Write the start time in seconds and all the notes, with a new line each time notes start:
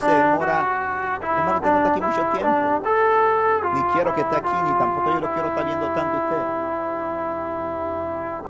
0.01 D4
0.40 F#4
1.22 E4
1.63 D4
2.01 E4
2.41 D4
2.84 A4
3.62 F4
4.03 E4
4.43 F4
5.21 E4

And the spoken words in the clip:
se demora. Hermano, usted no está aquí mucho tiempo. Ni quiero que esté aquí, ni tampoco yo lo quiero estar viendo tanto usted.